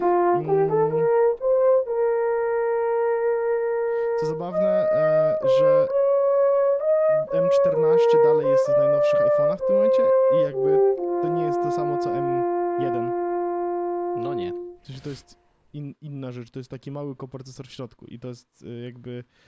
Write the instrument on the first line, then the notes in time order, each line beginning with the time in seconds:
horn
0.00 F4
0.47 G4
0.69 A4
0.90 A#4
1.40 C5
1.86 A#4
4.51 D#5
5.41 C5
5.87 C#5
6.80 D#5
7.27 C#5
7.73 A#4
8.42 C5
8.65 D5
9.59 C5
10.52 G4
10.97 F4